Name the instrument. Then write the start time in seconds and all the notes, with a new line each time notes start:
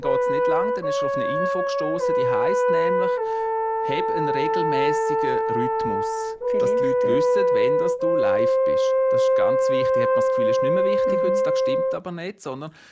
horn
0.02 B4
0.81 C#5
1.99 B4
3.17 A4
6.40 B4
7.99 C5